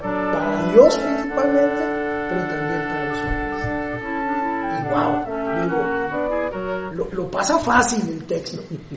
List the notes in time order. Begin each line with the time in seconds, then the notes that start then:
0.00 F#3 D4 A4 D5
0.40 G3 B4 E5
0.83 A3 C#4 A4
1.27 D3 D4 F#5
3.58 D4
4.00 C#4 E4 A5
4.24 D4
4.40 E4
4.62 G5
4.81 D4 F#5
5.25 A3 C#4 E5
5.44 G4
5.67 A#3 F#4 F#5
6.09 B3 D4 D5
6.28 E4 G#4
6.49 F#3 F#4 A#4 C#5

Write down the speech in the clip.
para Dios principalmente, pero también para los hombres. Y wow, yo digo, lo, lo pasa fácil el texto,